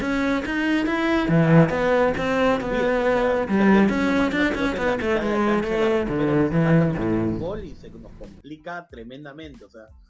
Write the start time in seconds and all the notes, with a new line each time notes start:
0.00 C#4
0.45 D#4
0.86 E4
1.28 E3
1.69 B3
2.17 C4
2.60 B3
3.48 G3
3.89 C#4
4.31 D4
4.54 C#4
4.77 B3
5.00 A3
5.22 G#3
5.63 A3
6.08 D3
6.51 E3
6.97 A2